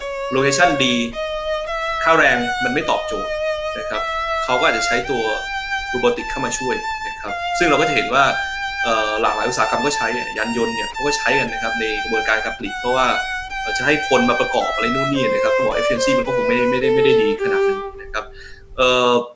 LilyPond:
\new Staff \with { instrumentName = "violin" } { \time 4/4 \tempo 4 = 107 cis''2 dis''4 e''4 | fis''4 dis''2 e''4 | f''4 g''2 a''4~ | a''4 f''4. g''4.~ |
g''8 a''2 ais''4 a''8~ | a''8 g''2 fis''4. | g''2 e''4 c''4 | d''8 c''8 b'4 a'4 g'4 | }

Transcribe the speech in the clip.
โลเคชันดีค่าแรงมันไม่ตอบโจทย์นะครับเขาก็อาจจะใช้ตัวโรบอติกเข้ามาช่วยนะครับ ซึ่งเราก็จะเห็นว่าหลากหลายอุตสาหกรรมก็ใช้ยานยนต์เนี่ยเขาก็ใช้กันนะครับในกระบวนการการผลิต เพราะว่า จะให้คนมาประกอบอะไรนู่นนี่นะครับต้องบอก efficiency มันก็คงไม่ได้ไม่ได้ไม่ได้ดีขนาดนั้นนะครับ เอ่อ